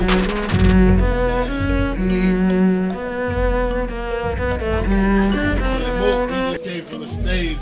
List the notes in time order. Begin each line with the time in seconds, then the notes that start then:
0.00 F#3
0.24 G#3
0.53 F#3
0.99 B3
1.47 C#4
1.96 F#3
2.93 B3
3.89 A#3
4.38 B3
4.59 A3
4.85 G3
5.33 D4
5.59 C4
5.81 B3
6.29 C4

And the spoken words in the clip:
You know what I'm saying? Yeah. Oh my You know god. what I'm saying? Mook, he just came from the stage.